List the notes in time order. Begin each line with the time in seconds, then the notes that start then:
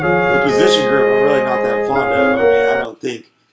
0.00 F3 G#4 C#5 F5
0.28 F#3
0.48 G#3 C5 D#5
1.92 C#4 C#5 F5
2.15 C4
2.36 A#3 A#4 F#5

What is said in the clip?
a position group I'm really not that fond of. I mean, I don't think